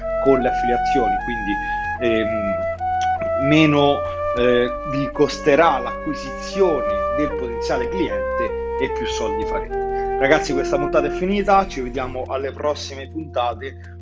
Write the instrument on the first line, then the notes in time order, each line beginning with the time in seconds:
flute
0.00 E5
0.39 F#5
1.18 G#5
1.97 E5
2.78 F#5
3.18 E5
3.55 D5
5.14 C#5
6.51 D5
7.30 A#4
8.09 C5
8.48 A#4
8.87 A4
9.69 G4
10.46 F4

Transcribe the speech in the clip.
con le affiliazioni, quindi ehm, meno eh, vi costerà l'acquisizione del potenziale cliente e più soldi farete. Ragazzi, questa puntata è finita, ci vediamo alle prossime puntate.